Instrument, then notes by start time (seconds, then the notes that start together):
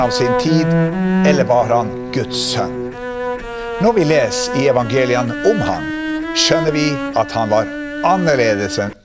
cello
0.00 B3
0.46 E3
0.92 F#3
1.42 B2
2.92 B3
3.40 A#3
3.87 B3
4.82 C#4
5.27 D4
5.75 D#4
6.22 E4
6.68 C#4
7.13 D4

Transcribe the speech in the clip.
av sin tid, eller var han Guds sønn? Når vi leser i evangeliene om han, skjønner vi at han var annerledes enn